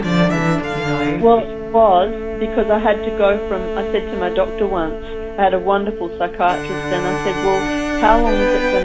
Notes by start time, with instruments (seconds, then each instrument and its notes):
0.00 cello F3, viola D4, violin A4 D5
0.30 cello E3, violin E5
0.60 cello D3, violin F5
1.19 cello A3, viola C#4, violin E5
6.47 cello D3, viola D4, violin F#5
7.67 cello D4
8.23 cello B3, violin B4 G5